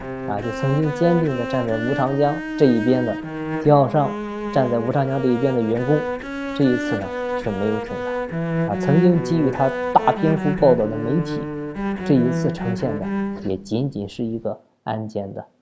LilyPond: \new Staff \with { instrumentName = "cello" } { \time 4/4 \tempo 4 = 143 c4 c'4 b4 c'4 | d'4 dis'2~ dis'8. dis16~ | dis8. gis2. ais16~ | ais4.~ ais16 b4 cis'4 d'16~ |
d'8. b4 ais4 b4 e16~ | e8. fis4 b,4 b4 a16~ | a16 g8 fis8 e8 d2~ d16 | g8 fis8 e4 fis8 d8 g4 | }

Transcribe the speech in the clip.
啊，就曾经坚定地站在吴长江这一边的经销商，站在吴长江这一边的员工，这一次呢却没有挺他，啊，曾经给予他大篇幅报道的媒体，这一次呈现的也仅仅是一个案件的